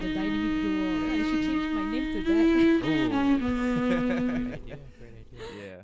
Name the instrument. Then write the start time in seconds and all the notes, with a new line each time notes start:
viola
0.00 D#4
2.25 E4
2.83 D#4
3.11 C#4
3.40 B3